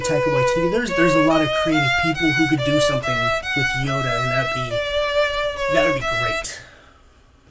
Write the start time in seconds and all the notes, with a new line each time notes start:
0.00 B4
0.88 C#5
1.30 D#5
1.71 F5
2.14 F#5
2.58 D5
3.02 E5
3.42 F#5
3.86 E5
4.70 D5
5.56 C#5
6.01 E5